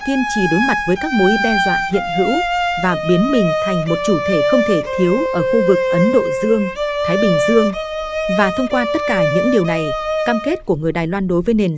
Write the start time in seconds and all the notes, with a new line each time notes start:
0.00 G#5
0.95 G5
1.93 F5
2.88 D#5
3.86 D5
4.85 C5
6.75 D5
7.72 D#5
8.70 D5
9.64 D#5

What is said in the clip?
kiên trì đối mặt với các mối đe dọa hiện hữu và biến mình thành một chủ thể không thể thiếu ở khu vực Ấn Độ Dương, Thái Bình Dương. Và thông qua tất cả những điều này, cam kết của người Đài Loan đối với nền